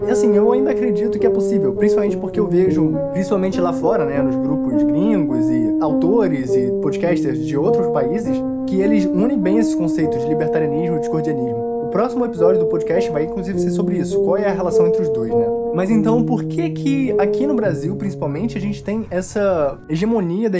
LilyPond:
\new Staff \with { instrumentName = "tuba" } { \time 4/4 \tempo 4 = 102 gis2 g4 gis8 fis8 | f8 dis8 cis'4 c'8 ais8 c'4 | d'4 dis'4 c'4 g4 | dis4 ais4 c'4 d'4 |
dis'4 ais2.~ | ais4 a4 ais4 f4 | g4 a4 ais4 dis4~ | dis4 gis4 cis2 | }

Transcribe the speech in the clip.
E assim, eu ainda acredito que é possível, principalmente porque eu vejo, principalmente lá fora, né, nos grupos gringos e autores e podcasters de outros países, que eles unem bem esses conceitos de libertarianismo e discordianismo. O próximo episódio do podcast vai inclusive ser sobre isso, qual é a relação entre os dois, né? Mas então, por que que aqui no Brasil, principalmente, a gente tem essa hegemonia da